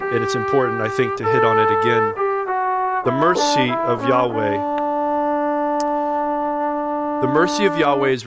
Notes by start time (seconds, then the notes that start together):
0.00 G4
1.22 A4
2.16 G4
2.47 F#4
3.04 E4
3.37 D4
3.67 E4
3.98 C#4
4.31 D4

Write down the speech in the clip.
and it's important, I think, to hit on it again. The mercy of Yahweh. The mercy of Yahweh is